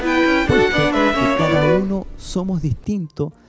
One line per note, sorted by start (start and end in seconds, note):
0.00 0.22 B3
0.00 0.47 E4
0.00 0.47 B4
0.06 0.48 G5
0.25 0.46 C#4
0.46 0.68 D4
0.46 0.71 F#4
0.46 0.70 A4
0.46 0.92 F#5
0.71 0.93 B3
0.71 1.14 D4
0.71 0.93 D5
0.92 1.13 G#3
0.92 1.14 B4
0.92 1.36 E5
1.13 1.35 A#3
1.13 1.36 C#4
1.13 1.58 C#5
1.37 1.83 B3
1.37 1.47 D4
1.37 1.82 D5
1.47 1.58 E4
1.61 1.84 F#4
1.61 1.83 B4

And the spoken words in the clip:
Puesto que cada uno somos distintos,